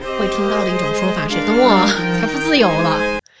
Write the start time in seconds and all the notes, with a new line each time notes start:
0.00 C4 G4 C5 D#5
0.35 A#3
0.67 G#3 G#4
1.29 D4 A#4 F5
1.62 G3
1.92 F3 D#4 G5
2.24 D#3
2.57 G#3 C5 G#5